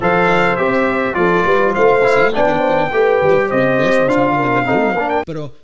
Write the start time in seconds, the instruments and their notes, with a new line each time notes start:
0.00 tuba F3, trombone A4, horn C5, trumpet F5
0.56 tuba C4, trombone G4, trumpet E5
1.14 tuba F3, trombone F4, horn A4, trumpet D5
1.44 tuba G3, horn B4
1.74 tuba A3, horn C5, trumpet F5
2.03 trombone E4
2.32 tuba B3, trombone D4, horn D5, trumpet G5
2.58 horn C5
2.92 tuba A3, trombone G4, horn B4
3.23 tuba G3
3.47 tuba C4, horn C5, trumpet D#5
4.06 tuba D4, trombone F4, trumpet F5
4.35 horn A#4
4.65 tuba C4, trombone D#4, horn A4
4.93 tuba A#3, trombone D4, horn A#4
5.09 trumpet G5